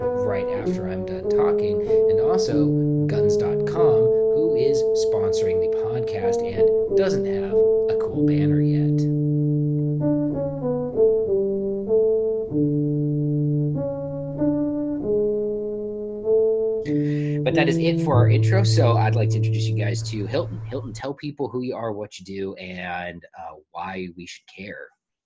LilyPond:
\new Staff \with { instrumentName = "tuba" } { \time 4/4 \tempo 4 = 96 b4 fis4 gis4 a4 | d4 gis4 a2~ | a2 ais8 a8 g4 | a4 d2. |
d'8 cis'8 b8 a8 g4 a4 | d2 cis'4 d'4 | gis2 a4 d4 | e4 a,2. | }